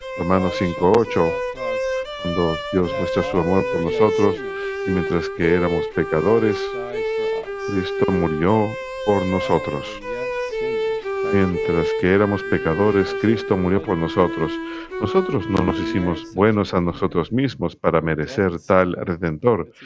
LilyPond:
\new Staff \with { instrumentName = "violin" } { \time 4/4 \tempo 4 = 117 c''2 b'4 c''4 | d''4. c''4 b'4 a'8~ | a'8 g'2 a'4 g'8~ | g'4. a'4 g'4.~ |
g'8 c''2. b'8~ | b'8 a'4 g'4 a'4 g'8~ | g'2. e'4~ | e'4 fis'4 e'2 | }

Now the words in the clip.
Romanos 5.8, cuando Dios muestra su amor por nosotros y mientras que éramos pecadores, Cristo murió por nosotros. Mientras que éramos pecadores, Cristo murió por nosotros. Nosotros no nos hicimos buenos a nosotros mismos para merecer tal redentor.